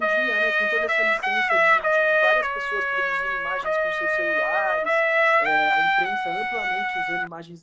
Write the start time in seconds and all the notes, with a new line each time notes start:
0.00 D#5
0.88 E5
1.22 F#5
1.49 E5
1.83 D#5
2.42 C#5
3.64 D#5
4.85 E5
5.45 G5
6.04 F#5